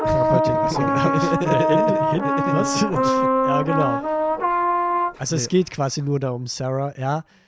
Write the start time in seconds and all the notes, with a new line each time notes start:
0.00 D#4
0.77 C#4
1.44 D#4
2.19 C#4
2.94 C4
3.65 C#4
4.02 D#4
4.40 F4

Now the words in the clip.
Therapeutin, achso. oder in, hinten, was? ja, genau. Also es Nee. geht quasi nur da um Sarah, ja.